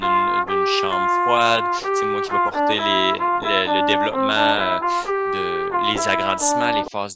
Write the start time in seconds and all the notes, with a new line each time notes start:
0.01 F4
0.48 G4
0.91 F4
1.83 G4
2.30 F4
2.54 D4
2.77 E4
3.19 F4
3.44 E4
3.65 D4
4.13 C4
4.34 D4
4.58 E4
4.81 F4
5.05 G4
5.71 F4
5.96 E4
6.40 D4